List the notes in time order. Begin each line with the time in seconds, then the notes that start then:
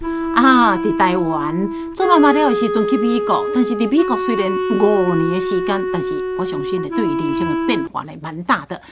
0.01 E4
1.98 G#4
3.94 F#4
6.89 E4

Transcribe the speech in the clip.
啊！伫台湾做妈妈了的时阵去美国，但是伫美国虽然五年的时间，但是我相信呢，对于人生的变化呢，蛮大的。